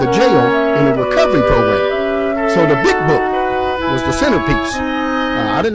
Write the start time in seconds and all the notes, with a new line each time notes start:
0.00 A#3 C#4 C#5 F#5
0.52 E5
0.95 B3 F#4 B4 D5
1.41 G4
1.90 C#4 E5
2.35 A4
2.84 D#4 F#4 F#5
3.32 B4
3.77 E4 G#5
4.25 C#5
4.71 C4 D#4 D#5